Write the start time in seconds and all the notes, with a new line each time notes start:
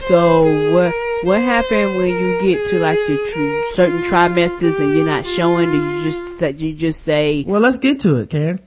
0.00 C5
0.43 G#4
0.83 A#4
1.25 C5
2.06 A#4
2.52 G#4
3.31 A#4
3.76 F4
4.61 G4
5.24 F4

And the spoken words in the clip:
So what what happened when you get to like the tr- certain trimesters and you're not showing? Do you just say- you just say, Well, let's get to it, Karen.